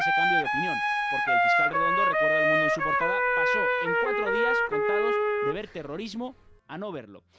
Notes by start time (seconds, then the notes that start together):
0.00 G5
0.44 G#5
1.26 F5
1.72 C#5
2.12 D#5
2.78 C#5
3.00 B4
3.85 A#4
4.05 G#4
4.25 A#4
4.71 G#4